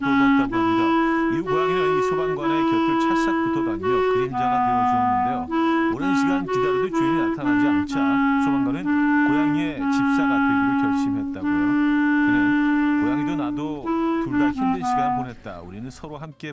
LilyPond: \new Staff \with { instrumentName = "clarinet" } { \time 4/4 \tempo 4 = 126 cis'4 e'2 fis'4~ | fis'4 e'2. | fis'4 b2~ b8 e'8~ | e'8 cis'4 fis'4 e'4 d'8~ |
d'8 cis'2 d'4.~ | d'8 cis'2.~ cis'8 | d'1~ | d'4 e'4 d'8 c'8 b4 | }